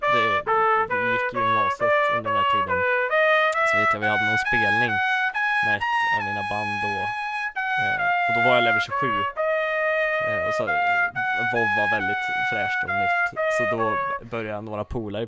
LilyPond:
\new Staff \with { instrumentName = "trumpet" } { \time 4/4 \tempo 4 = 135 d''4 a'4 b'4 cis''4 | d''4 cis''4 b'4 dis''4 | e''4 fis''4 gis''4 fis''4 | gis''4 ais''4 gis''2~ |
gis''4 fis''4 f''2 | cis''4 dis''2. | f''4 fis''4 gis''4 fis''4~ | fis''4 f''4 dis''4 cis''4 | }